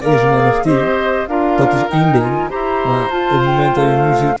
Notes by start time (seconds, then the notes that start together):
0.00 A#3 A#4 D5 F5
0.34 G#4
0.63 C4 G4 C5 D#5
1.27 D4 F4 A#4 F5
1.89 D#4 G5
2.18 F4 G#5
2.49 E4 G4 C5 A#5
3.10 F4 A5
3.45 G5
3.74 A3 F5